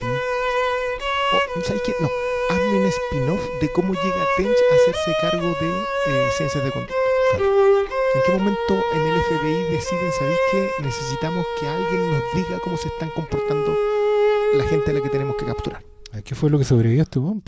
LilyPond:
\new Staff \with { instrumentName = "violin" } { \time 4/4 \tempo 4 = 122 b'2 cis''4 b'4~ | b'1 | cis''4 b'4 dis''4 cis''4~ | cis''2 c''4 g'4 |
c''4 ais'2. | c''2 ais'2~ | ais'2. gis'4~ | gis'1 | }